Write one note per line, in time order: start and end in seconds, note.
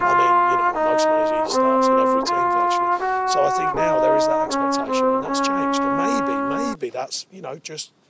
0.00 0.74 F4
0.74 1.49 D#4
1.52 2.25 C4
2.25 3.00 F4
3.00 3.75 F#4
3.77 4.48 D#4
4.48 4.86 C#4
4.86 5.24 C4
5.26 6.75 C#4